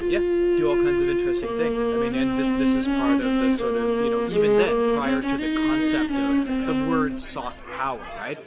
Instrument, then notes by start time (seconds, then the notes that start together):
viola
0.00 F4
1.43 A#3
2.12 C4
2.84 C#4
3.21 C4
3.58 A#3
4.31 G#3
4.66 A#3
5.02 C4
5.22 C#4
5.39 D#4
6.09 C#4
6.45 C4